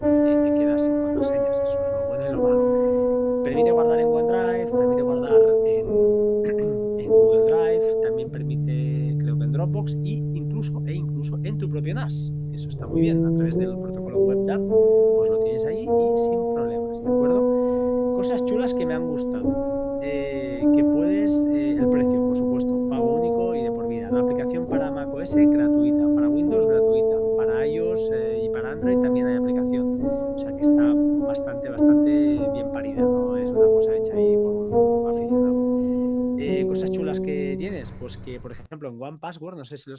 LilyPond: \new Staff \with { instrumentName = "tuba" } { \time 4/4 \tempo 4 = 51 d'4 cis'4 b4 ais4 | b8 a8 gis4 a4 d4~ | d2. e8 fis8 | g8 a4 ais4 b4.~ |
b8 cis'4 d'4 b4 ais8~ | ais8 b8 cis'8 d'4 a4.~ | a8 b4 cis'8 d'8 cis'8 d'8 cis'8 | b8 a8 gis8 ais8 b4 fis4 | }